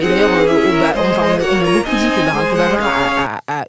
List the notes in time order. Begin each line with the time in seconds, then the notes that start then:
0.00 C4 D#4 G#4 F#5
0.46 C#4 E4 E5
0.70 A#4
0.92 G#3 G#4 C5 D#5
1.39 A#3 F#4 C#5 F#5
1.61 F4 A#5
1.83 C4 D#4 D#5 G#5
2.32 G#3 G#4 C5
2.54 F#5
2.79 C#4 C#5 F5